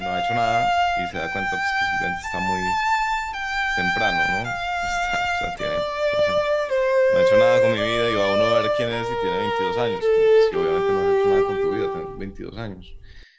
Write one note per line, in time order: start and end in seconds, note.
0.00 1.11 F5
1.14 2.23 G5
2.23 3.33 A5
3.33 4.44 G5
4.44 5.55 F5
5.58 6.69 D5
6.69 7.76 C5
7.76 8.87 D5
8.90 10.00 A#4
10.00 10.53 A4
10.53 12.19 G4